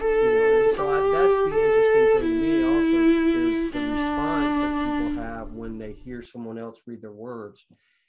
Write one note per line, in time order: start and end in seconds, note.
0.00 0.75 A4
0.77 1.51 G4
1.51 2.21 A4
2.21 3.71 E4
3.73 5.23 D4